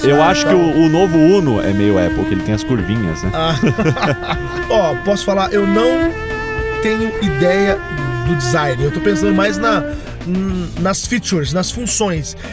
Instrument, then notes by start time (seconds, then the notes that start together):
cello
0.00 D4
0.55 D#4
2.80 F4
5.54 E4
6.09 A4
7.22 G4
7.76 F4
8.88 D#4
9.45 D4